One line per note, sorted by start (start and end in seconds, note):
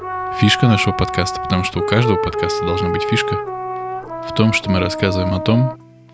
0.00 1.73 F#4
1.76 2.00 G#4
2.00 2.29 A4
2.32 3.45 G#4
3.45 4.03 F#4
4.06 4.63 E4
4.63 5.76 D#4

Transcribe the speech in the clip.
фишка нашего подкаста, потому что у каждого подкаста должна быть фишка в том, что мы рассказываем о том,